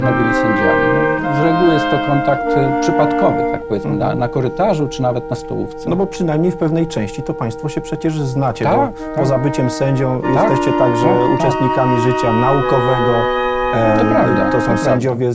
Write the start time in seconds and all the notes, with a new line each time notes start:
0.00 C4 D#4 G4 C5
0.59 A#3
1.17 G#3 C5 F5
2.38 D4 A#4
2.44 A#3
3.59 D#3 D#4 G5
8.97 D#4
10.20 D4 F4 A#5
11.39 D#4 F#4 D#5
12.59 B3 G#5
13.78 C4 D#4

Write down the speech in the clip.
nowymi sędziami. No, z reguły jest to kontakt e, przypadkowy, tak powiedzmy, na, na, korytarzu czy nawet na stołówce. No bo przynajmniej w pewnej części to Państwo się przecież znacie, tak, bo tak. poza byciem sędzią tak, jesteście także tak, tak. uczestnikami życia naukowego, to prawda. To są to sędziowie,